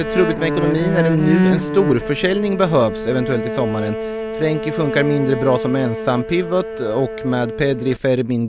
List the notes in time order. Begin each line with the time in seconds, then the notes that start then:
0.00 A3
0.36 D3
0.79 E3
1.18 F#3
1.58 D3
1.99 A3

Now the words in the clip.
ett trubbigt med ekonomin när det nu en storförsäljning behövs, eventuellt i sommaren. Frenkie funkar mindre bra som ensam pivot och med Pedri, Fermin,